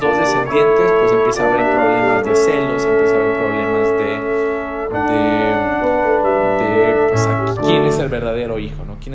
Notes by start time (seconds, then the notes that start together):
0.00 A#3 D4 F4 D5
0.24 G4
0.45 A3 E4 A4 C#5
1.35 A#3 D4 F4 D5
1.57 G4 E5
1.78 A3 A4 F5
2.00 G3
2.23 A3 C#4 E5
4.90 D4 F#5
5.36 C#4
5.80 B3 B4
6.03 A3
6.23 G3 E5
6.69 A3 A4
7.11 A2 C#4
7.37 G4
7.56 D3 A3 F#4 D5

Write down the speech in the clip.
dos descendientes, pues empieza a haber problemas de celos, empieza a haber problemas de, de, de pues, quién es el verdadero hijo, ¿no? ¿Quién